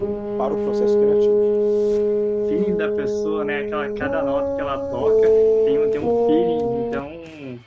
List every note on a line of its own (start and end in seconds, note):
0.00 4.00 G#3
4.00 5.00 C#4
5.00 6.00 A3
6.02 7.00 A#3